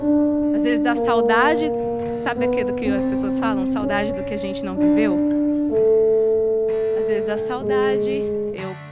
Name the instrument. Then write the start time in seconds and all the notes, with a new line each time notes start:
tuba
0.00 D4
0.94 A#3
2.35 B3
2.84 C4
3.82 C#4
4.75 D4
5.69 A3
7.60 G#3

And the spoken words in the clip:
às vezes dá saudade. Sabe aquilo que as pessoas falam? Saudade do que a gente não viveu? Às vezes dá saudade. Eu,